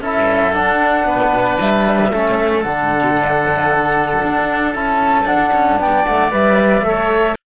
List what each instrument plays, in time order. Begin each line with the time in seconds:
0.00 cello C#4, trombone E4, oboe A4, flute E5
0.52 cello D4, trombone D4, flute F#5
1.04 cello B3, oboe B4
1.59 cello G3, flute E5
2.12 cello A3, trombone C#4, oboe A4
2.62 cello D3, trombone D4, flute F#5
4.22 cello D4
4.73 cello C#4, trombone E4, flute A5
5.25 cello D4, trombone D4, flute F#5
5.53 cello C#4
5.79 cello B3, oboe D5, flute G5
6.04 cello A3, flute F#5
6.31 cello G3, trombone B4, flute E5
6.81 cello A3, trombone A4, oboe C#5